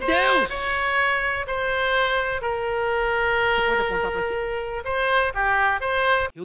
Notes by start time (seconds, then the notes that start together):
0.00 C5
0.49 C#5
1.47 C5
2.41 A#4
4.84 C5
5.34 G4
5.80 C5